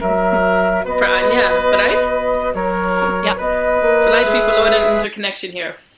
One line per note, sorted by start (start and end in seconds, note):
0.00 0.84 F#3
0.00 4.23 F#4
0.00 0.85 A#4
0.00 0.85 E5
0.84 2.53 B3
0.84 2.54 B4
0.84 2.54 D#5
2.54 3.38 F#3
2.54 3.36 A#4
2.54 3.38 C#5
3.36 3.81 B3
3.36 5.05 B4
3.36 4.20 D#5
3.81 4.23 A#3
4.20 5.05 G#3
4.20 5.05 G#4
4.20 5.05 E5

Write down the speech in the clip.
Für Anja, bereit? Ja. Vielleicht wir verloren unsere Connection hier,